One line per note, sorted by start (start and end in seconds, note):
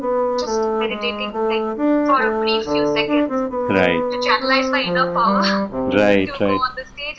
0.00 0.44 B3
0.45 0.88 A3
0.88 1.32 G#3
1.32 1.76 A3
1.76 2.17 D4
2.17 2.61 A3
2.65 3.06 D3
3.06 3.28 D4
3.28 3.49 C4
3.49 4.37 B3
4.39 4.83 C4
4.84 5.24 F3
5.24 5.67 G3
5.70 6.14 C3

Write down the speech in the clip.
just meditating like for a brief few seconds right to channelize my inner power right to right. go on the stage.